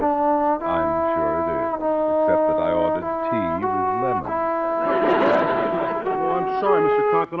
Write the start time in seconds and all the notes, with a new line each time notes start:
0.00 D4
0.60 E4
1.79 D#4
3.01 E4
3.62 F#4
4.27 E4
6.05 F#4
6.65 G#4